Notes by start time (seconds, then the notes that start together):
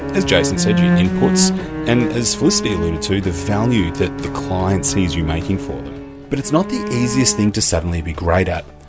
0.00 C#3
0.55 F3
1.04 F#3
1.62 D#3
2.15 G#3
3.20 C#3
6.42 G#3